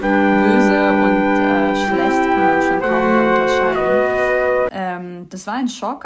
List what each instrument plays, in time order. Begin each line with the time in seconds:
0.00 double bass G3, clarinet D4, flute B4, trumpet G5
1.86 double bass C4, clarinet E4, flute G4
2.36 double bass B3
2.80 double bass A3, clarinet F#4, flute C5, trumpet F#5
3.73 double bass B3, flute B4, trumpet D#5